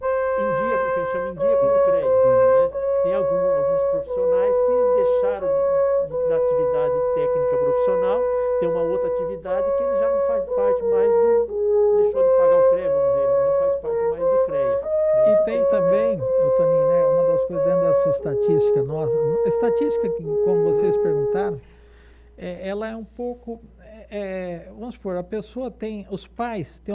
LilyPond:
\new Staff \with { instrumentName = "horn" } { \time 4/4 \tempo 4 = 89 c''2 cis''4 c''4 | cis''2 b'2 | cis''4 b'2.~ | b'2 cis''4. b'8 |
ais'4 gis'4 c''4 cis''4~ | cis''8 ais'8 c''8 cis''8 dis''4 cis''4 | c''2 cis''4 gis'4 | ais'2 gis'2 | }